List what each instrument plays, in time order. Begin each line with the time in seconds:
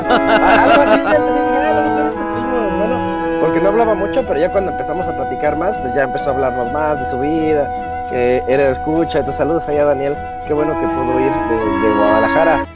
0.00 bassoon C#4, clarinet E4, oboe G#4, flute E5
1.06 bassoon B3, clarinet D#4, oboe B4, flute F#5
1.62 bassoon A3
2.11 bassoon G#3, clarinet E4, flute G#5
2.66 bassoon F#3
3.18 bassoon E3
4.22 bassoon B3, clarinet D#4, flute F#5
10.54 bassoon E4, clarinet E4, flute G#5
11.08 bassoon D#4
11.58 bassoon C#4, oboe C#5, flute A#5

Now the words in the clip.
Ah, algo así, algo así, dije, ah, a lo mejor es su primo, hermano. Porque no hablaba mucho, pero ya cuando empezamos a platicar más, pues ya empezó a hablarnos más de su vida, que era escucha. Entonces, saludos allá, Daniel. Qué bueno que pudo ir desde Guadalajara.